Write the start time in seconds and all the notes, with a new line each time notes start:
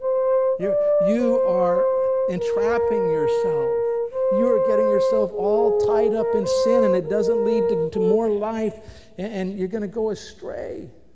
0.00 C5
0.59 D5
1.18 C5
2.36 A#4
4.11 C5
5.29 G#4
6.16 A#4
6.42 C5
7.03 A#4
7.93 A4